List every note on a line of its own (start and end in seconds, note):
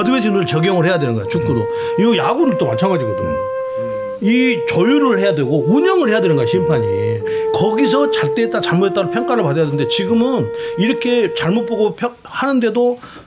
0.00 1.19 F4
1.22 2.39 A#4
2.39 4.19 C5
4.22 5.42 A#4
5.42 6.00 A4
6.00 7.19 A#4
7.19 8.39 A4
8.39 9.59 F4
9.61 11.99 A#4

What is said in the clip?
어드밴티지 룰을 적용을 해야 되는 거야. 축구도. 이 야구는 또 마찬가지거든. 이 조율을 해야 되고 운영을 해야 되는 거야 심판이. 거기서 잘못했다 잘못했다를 평가를 받아야 되는데 지금은 이렇게 잘못 보고 평, 하는데도